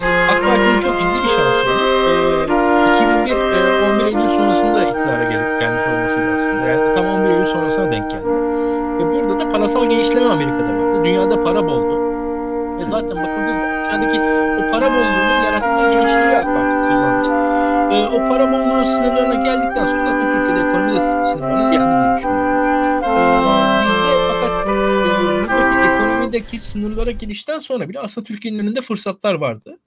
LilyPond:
<<
  \new Staff \with { instrumentName = "flute" } { \time 4/4 \tempo 4 = 73 c''4 f''4 dis''4 f''4 | dis''4 f''4 g''2~ | g''2 f''2~ | f''1 |
g''2 gis''4 f''4 | g''4 f''4 e''4. f''8 | g''4. f''8 e''8 f''8 g''4 | f''8 e''8 d''2 c''4 | }
  \new Staff \with { instrumentName = "oboe" } { \time 4/4 gis'8 ais'8 c''2 ais'4 | c''4 ais'2.~ | ais'1~ | ais'1~ |
ais'2 c''4 ais'8 gis'8 | g'1~ | g'1 | c''2 b'4 g'4 | }
  \new Staff \with { instrumentName = "clarinet" } { \time 4/4 f'4. gis'8 g'4 f'4 | g'4 f'4 dis'2~ | dis'2 d'2~ | d'1 |
dis'2. cis'4 | d'2 c'2 | d'2 c'4 d'4 | c'4 a'4 g'8 f'8 e'4 | }
  \new Staff \with { instrumentName = "bassoon" } { \time 4/4 f8 g8 gis8 ais8 c'4 d'4 | c'4 d'4 dis'2 | dis2 ais2~ | ais1 |
dis'4 dis4 gis4 ais4 | b2 c'2 | b2 c'4 b4 | a8 g8 f4 g4 c4 | }
>>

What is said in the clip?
AK Parti'nin çok ciddi bir şansı olur. E, 2001 e, 11 Eylül sonrasında iktidara gel- gelmiş olmasıydı aslında. Yani tam 11 Eylül sonrasına denk geldi. Ve burada da parasal genişleme Amerika'da vardı. Dünyada para boldu. Ve zaten bakıldığı zaman dünyadaki o para bolluğunun yarattığı genişliği AK Parti kullandı. E, o para bolluğu sınırlarına geldikten sonra zaten Türkiye'de ekonomi de sınırlarına geldi diye düşünüyorum ben. E, bizde fakat e, buradaki ekonomideki sınırlara gelişten sonra bile aslında Türkiye'nin önünde fırsatlar vardı.